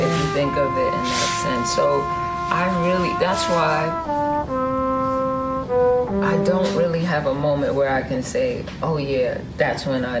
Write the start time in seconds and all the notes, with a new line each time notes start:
0.00 G4
0.41 F4
3.26 E4
4.05 D4
4.46 C4
5.66 B3
6.08 G3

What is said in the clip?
if you think of it in that sense. So I really, that's why I don't really have a moment where I can say, "Oh yeah, that's when I